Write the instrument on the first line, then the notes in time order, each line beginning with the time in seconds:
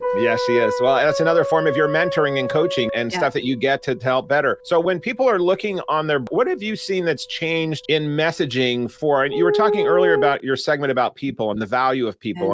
horn
0.00 B4
1.05 C#5
3.11 B4
9.29 G#4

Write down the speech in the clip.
Yes, she is. Well, that's another form of your mentoring and coaching and yeah. stuff that you get to, to help better. So when people are looking on their, what have you seen that's changed in messaging for, you were talking earlier about your segment about people and the value of people